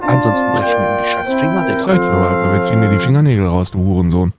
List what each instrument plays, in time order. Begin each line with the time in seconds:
0.00 tuba D4, trombone F4, horn D5, trumpet A5
0.31 tuba C4
0.61 tuba A#3, trumpet G5
1.24 tuba C4, trombone E4, horn C5
1.61 horn A#4
1.88 tuba F3, trombone C4, horn A4, trumpet F5